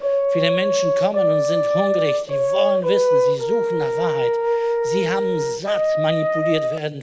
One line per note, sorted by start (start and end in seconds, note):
0.00 1.13 C#5
1.13 2.26 D5
2.27 2.83 C#5
2.83 3.39 B4
3.39 5.64 A#4
5.64 6.77 D#5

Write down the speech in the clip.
Viele Menschen kommen und sind hungrig, sie wollen wissen, sie suchen nach Wahrheit. Sie haben satt manipuliert werden